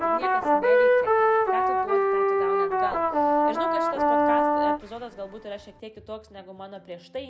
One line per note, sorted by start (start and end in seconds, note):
0.00 0.21 E4
0.21 0.42 F#4
0.43 0.62 D4
0.62 1.04 B4
1.05 1.46 A4
1.46 1.87 F#4
1.87 2.70 G4
2.70 2.91 F#4
2.93 3.12 E4
3.12 3.54 D4
3.54 3.96 E4
3.96 4.79 D4